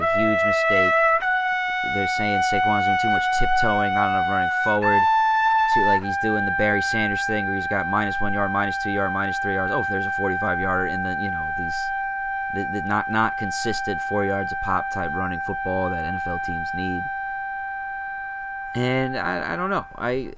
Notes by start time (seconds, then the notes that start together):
0.00 E5
1.21 F#5
4.81 A5
6.01 G5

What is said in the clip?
huge mistake. They're saying Saquon's doing too much tiptoeing, not enough running forward. To like he's doing the Barry Sanders thing, where he's got minus one yard, minus two yard, minus three yards. Oh, there's a 45 yarder in the you know these the, the not not consistent four yards a pop type running football that NFL teams need. And I, I don't know. I,